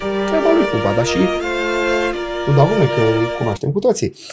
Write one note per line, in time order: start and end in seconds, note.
0.00 0.37 G3
0.00 0.70 G4
0.00 1.40 A#4
0.00 1.05 D5
0.38 0.68 A3
0.68 1.40 A#3
0.68 3.56 F4
1.05 1.40 D#5
1.40 2.12 A3
1.40 2.14 C5
1.40 2.12 F5
2.12 3.55 A#3
2.12 3.57 A#4
2.12 3.55 D5